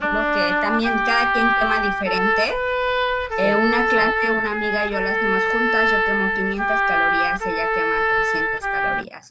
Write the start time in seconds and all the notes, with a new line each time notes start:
0.00 D4
0.83 G4
2.05 A4
2.49 B4
3.30 A4
4.50 G#4
4.92 A4
6.57 G4
7.40 A4
8.61 G4